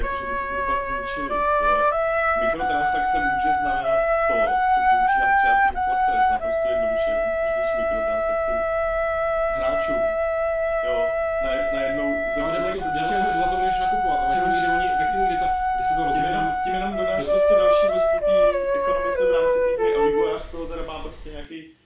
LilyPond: \new Staff \with { instrumentName = "flute" } { \time 4/4 \tempo 4 = 94 cis''2 d''4 e''4 | fis''2 e''4 fis''4 | g''4 fis''4 e''2~ | e''1~ |
e''1 | fis''1~ | fis''2~ fis''8 e''8 d''4 | e''8 d''8 cis''4 b'4 a'4 | }